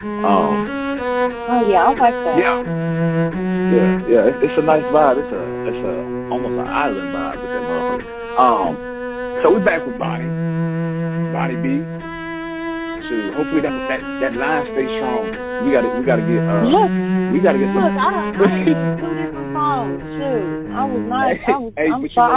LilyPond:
\new Staff \with { instrumentName = "cello" } { \time 4/4 \tempo 4 = 90 gis4 cis'8 b8 ais4 b4 | e4 fis4 b2 | b,2 cis'4 b4 | ais4 b2 e4~ |
e2 e'4. dis'8 | cis'8 c'8 cis'8 b8 a4 b4 | e4 fis4 g4 gis8 fis8 | e8 dis8 cis4 dis4 gis,4 | }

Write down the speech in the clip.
Um Oh yeah, I like that. yeah. Yeah, yeah. It's, it's a nice vibe. It's a it's a almost an island vibe with that motherfucker. Um so we're back with Bonnie. Bonnie B. So hopefully that that that line stays strong. We got to we got to get uh Look, we got to get some. look, I don't. I used two different phones. Shoot, I was not. I was. Hey, I'm sorry.